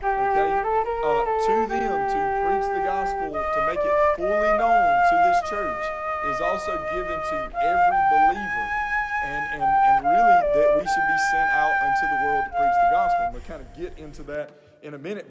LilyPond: \new Staff \with { instrumentName = "flute" } { \time 4/4 \tempo 4 = 144 g'4. a'8 ais'4 a'4 | g'1 | dis''4 d''4 dis''4 f''4~ | f''4 dis''2.~ |
dis''2 f''4 g''4 | gis''2. g''4 | f''4 d''4 g''2~ | g''2 f''2 | }